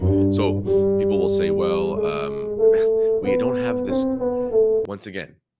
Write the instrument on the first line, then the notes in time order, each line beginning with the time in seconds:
tuba
0.00 G2
0.65 G3
1.94 G#3
2.57 A3
3.23 B3
3.89 C4
4.19 B3
4.51 A3